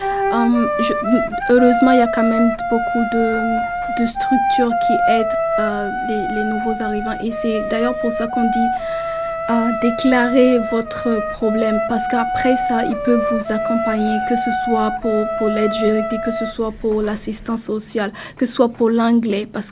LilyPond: \new Staff \with { instrumentName = "flute" } { \time 4/4 \tempo 4 = 116 g'4 d''4 e''8 f''16 g''16 f''4 | e''4 f''2. | g''4 f''4 e''4 fis''4~ | fis''2 dis''2 |
fis''4 e''2.~ | e''4 dis''4 e''4 fis''4~ | fis''4 d''4 e''4 fis''4~ | fis''4 e''2. | }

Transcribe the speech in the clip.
Euh, heureusement, il y a quand même beaucoup de, structures qui aident les, nouveaux arrivants. Et c'est d'ailleurs pour ça qu'on dit à déclarer votre problème parce qu'après ça, il peut vous accompagner, que ce soit pour, pour l'aide juridique, que ce soit pour l'assistance sociale, que ce soit pour l'anglais, parce